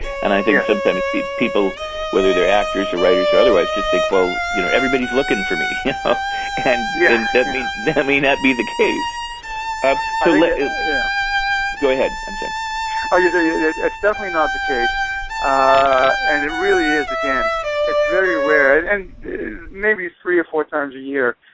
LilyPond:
\new Staff \with { instrumentName = "violin" } { \time 4/4 \tempo 4 = 102 cis''2. dis''4~ | dis''4 d''4 dis''4 f''4~ | f''8 fis''4. g''2~ | g''2 ais''2 |
a''2 g''2 | a''1 | g''2 a''4 g''4 | fis''4 e''4 d''4 cis''4 | }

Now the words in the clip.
And I think yeah. sometimes people whether they're actors or writers or otherwise, just think, well, you know, everybody's looking for me, you know, and, yeah, and that yeah. may that may not be the case. Uh, so let, it, yeah. go ahead. I'm sorry. Oh, you say it, it's definitely not the case, uh, and it really is. Again, it's very rare, and, and maybe three or four times a year